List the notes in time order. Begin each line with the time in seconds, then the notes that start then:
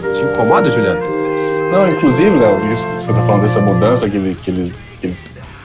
0.00 G3 A#3 D4 A#4
0.52 F3
1.00 D#3 G4 C5
2.04 F3 A3 F4
3.06 A#2 F3 D5